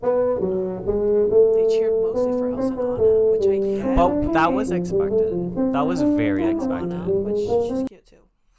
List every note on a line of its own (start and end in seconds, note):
0.03 0.39 B3
0.39 0.82 F#3
0.86 1.29 G#3
1.30 2.13 A3
2.13 2.56 B3
2.56 2.76 C4
2.76 2.97 B3
2.97 3.39 A3
3.39 3.81 G3
3.82 4.03 C4
4.05 4.26 D4
4.26 4.47 E4
4.47 4.66 C4
4.66 4.87 F3
4.90 5.09 G3
5.09 5.30 A3
5.30 5.51 F3
5.56 5.97 C4
5.97 6.38 D4
6.38 6.59 E4
6.59 6.80 C4
6.80 7.01 F3
7.05 7.24 G3
7.24 7.45 G#3
7.48 7.68 A#3
7.68 7.87 C4